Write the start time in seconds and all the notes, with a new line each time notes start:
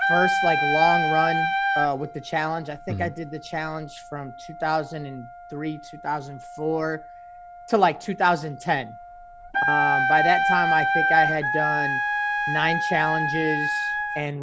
0.00 G5
1.87 F5
9.54 G5
11.40 G#5